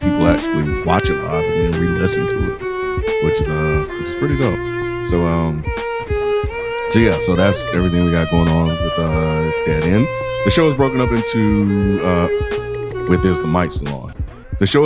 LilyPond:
\new Staff \with { instrumentName = "violin" } { \time 4/4 \tempo 4 = 139 d'4 e'8 fis'8 g'4 a'4 | g'2 fis'4 a'4 | g'4 f'2.~ | f'4 ais'4 gis'4 ais'4~ |
ais'4 c''8 d''8 dis''2 | d''4 ais'2 c''4~ | c''4 ais'2 gis'4~ | gis'2 fis'2 | }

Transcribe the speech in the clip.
people actually watch it live and then re-listen to it, which is uh which is pretty dope. So um so yeah, so that's everything we got going on with uh Dead End. The show is broken up into uh with this the mic salon. The show